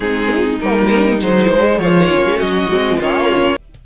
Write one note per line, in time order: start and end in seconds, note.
0.00 0.58 G#3
0.00 0.60 C4
0.00 1.79 D#4
0.00 0.57 G#4
0.60 1.22 G3
0.60 1.20 A#3
0.60 1.20 A#4
1.20 1.50 F#3
1.20 2.09 G#3
1.20 1.78 C5
1.50 1.78 G#3
1.78 2.08 F3
1.78 2.37 F4
1.78 2.38 C#5
2.09 2.39 A#3
2.09 2.69 C#4
2.37 2.69 F#3
2.37 2.97 F#4
2.37 2.99 D#5
2.69 2.99 G#3
2.69 2.99 C4
2.98 3.57 A#3
2.98 3.57 C#4
2.98 3.57 F4
2.98 3.57 C#5